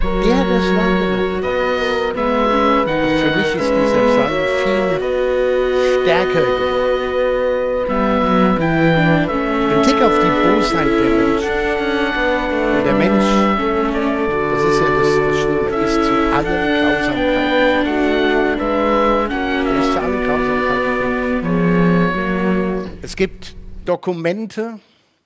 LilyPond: <<
  \new Staff \with { instrumentName = "oboe" } { \time 4/4 \tempo 4 = 84 cis''2 dis''4 e''4 | fis''4 e''2 dis''4~ | dis''2. e''4 | g''4 e''2. |
fis''2 e''4. d''8~ | d''2 e''4 fis''4 | g''4 fis''4 e''4 fis''8 e''8 | d''2 cis''2 | }
  \new Staff \with { instrumentName = "horn" } { \time 4/4 ais'2 b'8 ais'8 b'4~ | b'8. ais'16 b'4 cis''4 b'4~ | b'1~ | b'4. a'4 gis'8 a'4~ |
a'4 b'2 a'4~ | a'1 | b'4 fis'4 b'4 fis'4~ | fis'2 gis'4 fis'4 | }
  \new Staff \with { instrumentName = "viola" } { \time 4/4 fis'2. b8 cis'8 | dis'4 cis'8 b8 fis'2~ | fis'2. b4 | e'8 d'8 cis'4 d'4 e'4 |
d'2. cis'4 | fis'2 e'4 d'4~ | d'2. cis'4 | b2. ais4 | }
  \new Staff \with { instrumentName = "cello" } { \time 4/4 fis2 b4 gis4 | dis4 gis4 ais4 b4~ | b2. g8 fis8 | e4 a4 b4 cis'4 |
d'8 cis'8 b8 a8 g4 a4 | d2 cis'4 d'4 | b4 a4 gis4 ais4 | b2 f4 fis4 | }
>>